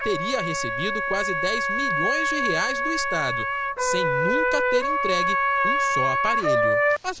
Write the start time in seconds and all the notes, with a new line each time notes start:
0.00 C#5
3.76 B4
4.81 C#5
6.43 D5